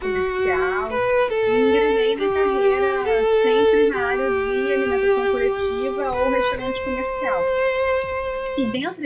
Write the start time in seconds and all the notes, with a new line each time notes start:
0.01 F#4
0.90 B4
1.29 A4
2.18 G4
3.05 A4
3.92 G4
6.13 B4
6.59 C5